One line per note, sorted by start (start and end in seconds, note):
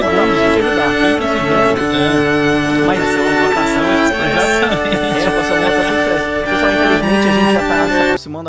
0.00 0.61 C#4
0.00 0.58 E4
0.00 4.09 A4
0.00 0.59 E5
0.61 1.15 D4
0.61 1.18 D4
0.61 1.19 F#5
1.15 1.74 A3
1.15 1.76 C#4
1.15 1.75 E5
1.75 2.93 D3
1.75 2.93 D4
1.75 2.92 F#5
2.93 3.51 D4
2.93 3.51 F#4
2.93 3.81 A5
3.53 4.11 C#4
3.53 4.10 E4
3.81 4.69 G5
4.09 4.69 A3
4.09 6.43 A4
4.09 4.68 C#5
4.68 6.44 D4
4.68 7.88 D5
4.68 6.45 F#5
6.44 6.73 A#3
6.44 7.00 D4
6.44 7.02 G5
6.73 7.00 A3
7.00 7.58 G3
7.00 7.88 G4
7.00 7.58 A#5
7.58 8.17 D4
7.58 8.16 A5
7.88 8.17 F#4
7.88 8.17 C5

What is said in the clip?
votar, vocês têm que ajudar. 30 segundos. Menos. É. Mas... Vai ser uma votação express. Exatamente. É, vai ser uma votação express. Pessoal, infelizmente a gente já tá se aproximando